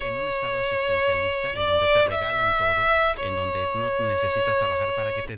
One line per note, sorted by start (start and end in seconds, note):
0.00 1.55 C#5
1.55 2.08 D5
2.11 3.16 E5
3.16 5.27 C#5